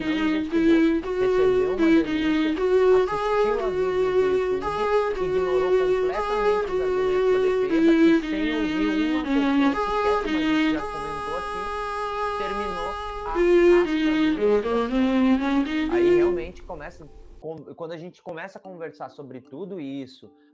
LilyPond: \new Staff \with { instrumentName = "viola" } { \time 4/4 \tempo 4 = 117 dis'4 e'4 fis'4. e'8 | dis'4 fis'4 gis'4 fis'4~ | fis'4 gis'4 fis'2 | gis'4 fis'2 e'4 |
dis'2 cis'4 gis'4 | dis'4 gis'2.~ | gis'2 f'4 dis'4 | gis8 ais8 c'4 cis'8 dis'8 f'4 | }